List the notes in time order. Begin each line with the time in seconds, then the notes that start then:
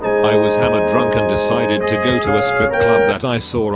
0.00 G#3 D#4 C5 G#5
1.80 G#4 D#5
2.25 C#4 C#5 F5
2.69 A#3 A#4 G5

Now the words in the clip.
I was hammered drunk and decided to go to a strip club that I saw